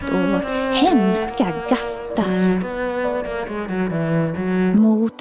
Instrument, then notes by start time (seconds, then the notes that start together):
cello
0.01 C#4
0.42 C4
0.88 A3
1.28 A#3
2.21 F#3
2.61 B3
3.25 A#3
3.47 G#3
3.69 F#3
3.90 E3
4.36 F#3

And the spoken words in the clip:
och hemska gastar. Mot